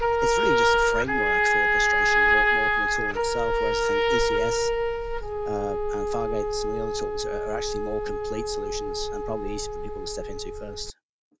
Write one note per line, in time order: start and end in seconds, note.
0.00 1.03 A#4
1.07 3.14 G#4
3.15 5.21 A#4
5.21 10.90 G#4